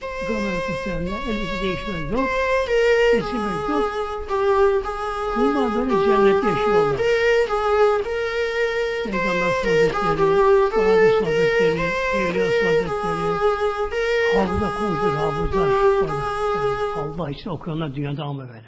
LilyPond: \new Staff \with { instrumentName = "viola" } { \time 4/4 \tempo 4 = 112 c''2 cis''2 | c''4 ais'4 gis'2 | g'4 gis'2 g'4 | gis'4 ais'4 gis'4 ais'4~ |
ais'4 c''4 ais'8 gis'8 g'4 | a'4 ais'4 c''4 ais'4 | gis'2 ais'4 gis'4~ | gis'4 g'4 gis'2 | }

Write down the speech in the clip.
yıkamak yok muhtemelen, elbise değişmek yok, eskimek yok. Kullar böyle cennet yaşıyorlar. Peygamber sohbetleri, sahabe sohbetleri, evliya sohbetleri, hafıza konuşur, hafızlar orada muhtemelen. Allah için okuyanlar dünyada ama böyle.